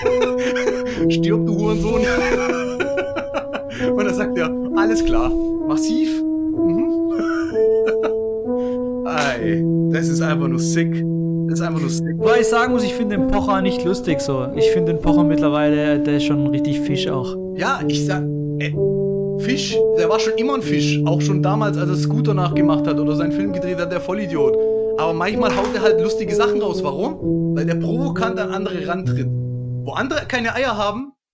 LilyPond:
\new Staff \with { instrumentName = "tuba" } { \time 4/4 \tempo 4 = 64 b4 e4 b4 cis'4 | b4 e'4 dis'4 e'4 | a4 b4 e2~ | e4 a8 b8 c'8 b8 cis'8 a8 |
d'2 fis4 d4 | g4 a4 d2 | d'4 cis'4 a4 b8 a8 | gis8 fis8 e4 fis4 b,4 | }